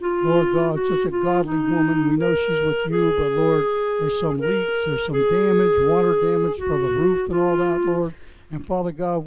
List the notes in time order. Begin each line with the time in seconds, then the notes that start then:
0.00 F4
0.72 F#4
1.09 F4
1.44 D#4
2.17 A#4
2.89 G#4
4.38 A#4
5.11 G#4
6.57 F#4
7.28 F4